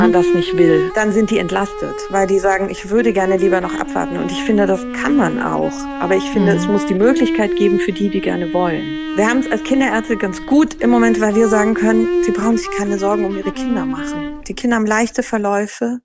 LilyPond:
\new Staff \with { instrumentName = "viola" } { \time 4/4 \tempo 4 = 133 f'4 fis'4 gis'2~ | gis'2~ gis'8 f'8 fis'8 f'8 | dis'8 cis'2 b4.~ | b8 cis'2 d'4 e'8~ |
e'8 f'4 dis'2~ dis'8~ | dis'1 | f'4 g'4 f'4. g'16 f'16 | g'8 f'16 dis'16 f'8 dis'16 d'16 c'4 d'4 | }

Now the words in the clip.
man das nicht will. Dann sind die entlastet, weil die sagen, ich würde gerne lieber noch abwarten. Und ich finde, das kann man auch. Aber ich finde, mhm. es muss die Möglichkeit geben für die, die gerne wollen. Wir haben es als Kinderärzte ganz gut im Moment, weil wir sagen können, sie brauchen sich keine Sorgen um ihre Kinder machen. Die Kinder haben leichte Verläufe.